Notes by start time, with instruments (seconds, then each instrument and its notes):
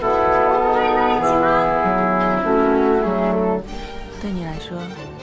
0.00 bassoon B2, clarinet B3, oboe E4, flute A4
0.64 oboe D#4
1.18 bassoon E3, oboe E4, flute G#4
1.83 bassoon F#3
2.42 bassoon A3, clarinet C#4, flute F#4
2.98 bassoon F#3, clarinet A3, flute G#4
3.32 flute A4